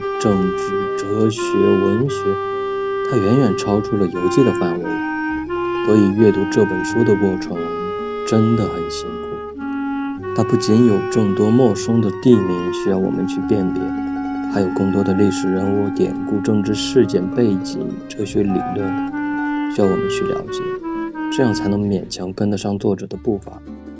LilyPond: \new Staff \with { instrumentName = "clarinet" } { \time 4/4 \tempo 4 = 88 g'2 f'4 g'4~ | g'2 f'4 dis'4 | f'4 dis'2 gis'4~ | gis'2 cis'4 fis'4~ |
fis'2 f'4 cis'4~ | cis'1~ | cis'2. b8 cis'8 | d'4 g'4 fis'8 e'8 dis'4 | }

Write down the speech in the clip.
政治、哲学、文学，它远远超出了游记的范围，所以阅读这本书的过程真的很辛苦。它不仅有众多陌生的地名需要我们去辨别，还有更多的历史人物、典故、政治事件背景、哲学理论需要我们去了解，这样才能勉强跟得上作者的步伐，